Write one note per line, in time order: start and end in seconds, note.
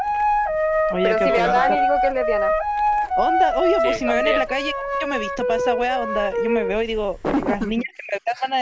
0.00 0.46 G#5
0.46 0.93 D#5
0.93 1.40 E5
1.41 2.12 F#5
2.14 2.59 D#5
2.59 3.06 G#5
3.08 3.50 F#5
3.50 3.97 E5
3.99 4.46 D#5
4.47 5.37 C#5
5.37 5.84 B4
5.87 6.30 C#5
6.30 6.77 A#4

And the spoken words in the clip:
Oye, Pero si veo a. Dani, digo que es lesbiana. Onda, obvio, pues Sí, si me ven en la calle, yo me he visto para esa wea, onda, yo me veo y digo, las niñas que me vean van a